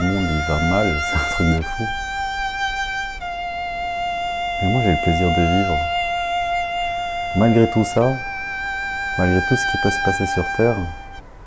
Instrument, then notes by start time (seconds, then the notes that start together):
violin
0.00 F5
1.61 G5
3.20 F5
8.00 G5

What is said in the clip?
monde il va mal, c'est un truc de fou. Mais moi j'ai le plaisir de vivre. Malgré tout ça, malgré tout ce qui peut se passer sur Terre,